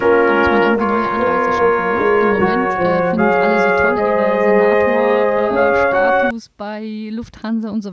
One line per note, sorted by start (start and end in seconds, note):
0.00 1.18 A#3
0.00 0.78 C#4
0.00 0.77 F4
0.00 0.78 A#4
0.78 2.36 F4
0.78 2.77 A#4
0.78 3.16 C#5
1.18 1.55 B3
1.55 1.95 A#3
1.98 2.37 G#3
2.39 2.78 F#3
2.39 3.17 F#4
2.77 3.16 F3
2.77 3.15 C5
3.15 3.95 F#3
3.15 5.91 G#4
3.15 3.94 C#5
3.15 3.96 F5
3.95 5.50 G#3
3.95 5.53 C5
3.95 5.54 D#5
5.50 6.28 C#4
5.50 6.31 C#5
5.50 5.93 F5
5.91 6.30 F#4
5.91 6.31 F#5